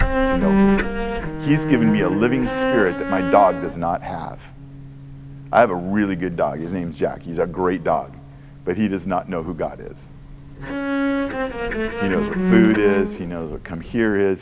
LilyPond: \new Staff \with { instrumentName = "cello" } { \time 4/4 \tempo 4 = 146 c'4 g4 ais4 dis4~ | dis2 c'4 cis'4~ | cis'4 cis2.~ | cis1~ |
cis1~ | cis1~ | cis2 cis'4. c'8 | ais8 a8 ais8 gis8 fis4 gis4 | }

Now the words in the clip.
to know Him. He's given me a living spirit that my dog does not have. I have a really good dog. His name's Jack. He's a great dog, but he does not know who God is. He knows what food is, he knows what come here is.